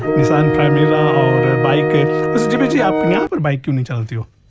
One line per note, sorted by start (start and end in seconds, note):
0.00 2.77 D#3
0.00 2.77 A#3
0.00 2.77 F#4
0.00 2.76 D#5
2.76 3.27 D#4
2.76 3.27 A#4
2.76 3.27 F#5